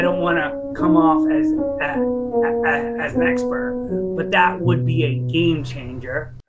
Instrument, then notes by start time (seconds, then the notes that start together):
tuba
0.00 C#4
0.79 D#4
1.57 C#4
1.94 B3
2.30 A#3
3.14 B3
3.88 F#3
4.64 B2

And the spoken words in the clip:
don't want to come off as as an expert. But that would be a game changer